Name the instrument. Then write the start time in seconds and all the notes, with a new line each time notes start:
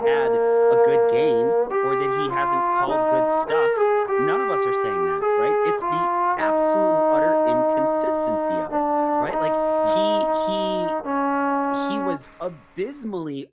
trombone
0.00 A#3
1.70 G4
2.29 F4
2.89 D#4
3.48 A#4
3.77 G#4
4.08 G4
5.21 G#4
5.80 F4
6.38 D#4
8.70 D4
9.32 D#4
11.03 C#4